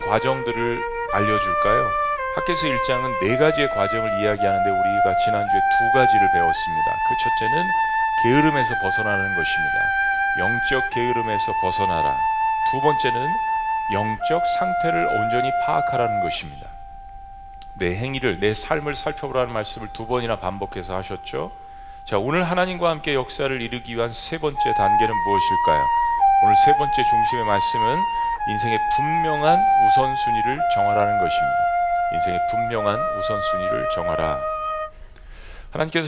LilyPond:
\new Staff \with { instrumentName = "flute" } { \time 4/4 \tempo 4 = 55 ais'4 d''4 c''4 e''4 | f''4 g''4 a''2 | g''2 a''2~ | a''4 f''2 g''4~ |
g''1~ | g''2~ g''8 gis''8 ais''4 | g''8 gis''8 ais''4 gis''4 g''8 gis''8 | f''2 dis''2 | }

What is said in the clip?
과정들을 알려줄까요? 학계서 1장은 네 가지의 과정을 이야기하는데 우리가 지난주에 두 가지를 배웠습니다. 그 첫째는 게으름에서 벗어나는 것입니다. 영적 게으름에서 벗어나라. 두 번째는 영적 상태를 온전히 파악하라는 것입니다. 내 행위를 내 삶을 살펴보라는 말씀을 두 번이나 반복해서 하셨죠. 자, 오늘 하나님과 함께 역사를 이루기 위한 세 번째 단계는 무엇일까요? 오늘 세 번째 중심의 말씀은 인생의 분명한 우선순위를 정하라는 것입니다. 인생의 분명한 우선순위를 정하라. 하나님께서